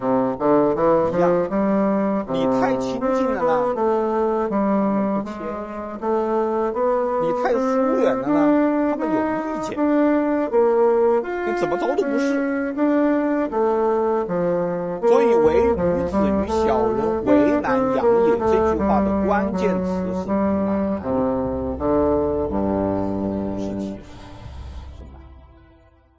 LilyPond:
\new Staff \with { instrumentName = "bassoon" } { \time 4/4 \tempo 4 = 80 c8 d8 e8 f8 g4 c4 | c'8 b8 a4 g4 gis4 | a4 b4 c'4 d'4 | dis'4 d'4 ais4 f'4 |
cis'4 d'4 a4 f4 | ais4 f8 g8 a4 d'8 c'8 | ais8 a8 g4 fis4 g4 | c4 d4 g,2 | }